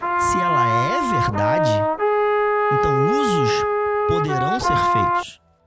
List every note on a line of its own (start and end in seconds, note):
0.01 1.32 F4
1.34 1.98 D#4
1.98 4.28 G#4
4.28 4.61 F#4
4.63 5.23 F4